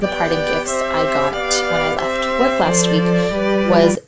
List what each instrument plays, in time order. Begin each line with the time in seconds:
0.00 cello B3, viola G4, violin D5 G5
0.65 cello C4, violin C5 E5
1.32 cello B3, violin D5 F5
1.97 cello C4, violin C5 E5
2.63 cello F3, viola A4, violin D5
3.30 cello G3, viola G4, violin B4
3.64 viola F4